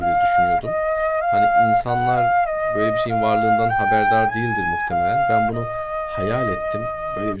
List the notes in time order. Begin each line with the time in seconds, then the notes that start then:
0.00 F5
0.63 D#5
1.21 F5
1.87 F#5
2.16 F5
2.45 D#5
3.09 F5
3.69 G5
4.28 G#5
4.90 F5
5.52 D#5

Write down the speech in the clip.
bile düşünüyordum. Hani insanlar böyle bir şeyin varlığından haberdar değildir muhtemelen. Ben bunu hayal ettim. Böyle bir